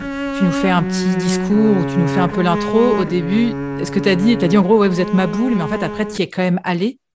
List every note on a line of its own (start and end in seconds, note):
0.00 0.75 C#4
0.75 1.52 F#3
1.52 2.29 C#3
2.30 3.07 G#3
3.08 4.62 C#3
4.62 6.15 G#3